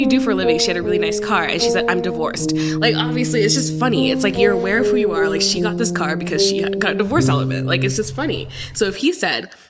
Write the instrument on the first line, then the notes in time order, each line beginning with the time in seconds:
tuba
0.00 C4
0.41 A#3
0.82 G#3
1.59 A#3
2.36 D#3
3.94 C4
4.34 A#3
4.75 G#3
5.14 G3
5.54 F3
6.33 G3
7.16 C3